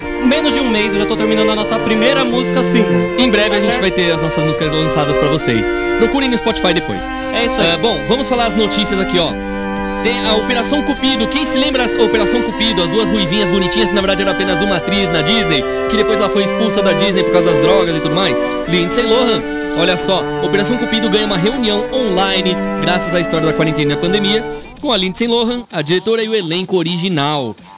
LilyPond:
<<
  \new Staff \with { instrumentName = "violin" } { \time 4/4 \tempo 4 = 78 ais'4. c''8 d''4 c''4~ | c''4 d''4 dis''4 f''4 | g''2. f''4 | g''2.~ g''16 ais''8.~ |
ais''4~ ais''16 a''4 g''4 f''8.~ | f''16 e''4 d''4 c''4 d''8.~ | d''16 e''4 fis''2~ fis''8.~ | fis''4 e''2 fis''4 | }
  \new Staff \with { instrumentName = "violin" } { \time 4/4 f'4 g'8 a'8 ais'4 a'4 | c''4 ais'4 c''4 ais'4~ | ais'4 c''2. | b'2~ b'16 c''4 ais'8.~ |
ais'16 c''2 d''4.~ d''16~ | d''8. c''4 b'8 a'4 fis'8.~ | fis'16 a'2.~ a'8. | b'2 a'2 | }
  \new Staff \with { instrumentName = "viola" } { \time 4/4 d'4 dis'4 f'2~ | f'2 g'4 f'4 | dis'2. d'8 c'8 | d'2~ d'16 dis'4 f'8.~ |
f'16 c'4 f'4 d'4 g'8.~ | g'2 f'16 e'4 d'8.~ | d'16 cis'4 d'2~ d'8.~ | d'2 cis'4 a4 | }
  \new Staff \with { instrumentName = "cello" } { \time 4/4 ais4 dis4 d8 dis8 f4 | a4 ais4 c'4 d'4 | dis'4 c'4 gis2 | g2~ g16 c'4 d'8.~ |
d'16 e'4 f'4 b4.~ b16~ | b16 c'4 g4 a4 b8.~ | b16 a4 d'8. d4 d'8 cis'8 | b8 a8 g4 a4 d4 | }
>>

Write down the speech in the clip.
menos de um mês, eu já tô terminando a nossa primeira música single. Em breve Tá a gente certo? vai ter as nossas músicas lançadas pra vocês. Procurem no Spotify depois. É isso aí. Ah, bom, vamos falar as notícias aqui, ó. Tem a Operação Cupido. Quem se lembra da Operação Cupido? As duas ruivinhas bonitinhas, que na verdade era apenas uma atriz na Disney, que depois lá foi expulsa da Disney por causa das drogas e tudo mais. Lindsay Lohan. Olha só, Operação Cupido ganha uma reunião online, graças à história da quarentena e da pandemia, com a Lindsay Lohan, a diretora e o elenco original.